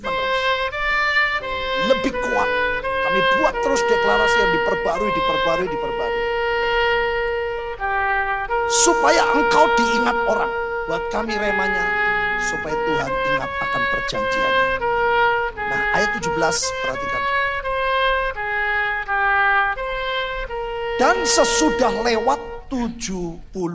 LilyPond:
\new Staff \with { instrumentName = "oboe" } { \time 4/4 \tempo 4 = 85 c''4 d''4 c''4 b'4 | c''4 ais'2 c''4 | ais'2. g'4 | ais'1 |
gis'2 ais'8 c''8 cis''4 | c''4 ais'4 gis'4 ais'8 c''8 | cis''4 c''4 gis'4 g'4 | c''4 ais'2. | }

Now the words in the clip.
menerus. Lebih kuat. Kami buat terus deklarasi yang diperbarui, diperbarui, diperbarui. Supaya engkau diingat orang. Buat kami remanya supaya Tuhan ingat akan perjanjiannya. Nah ayat 17 perhatikan saudara. Dan sesudah lewat 70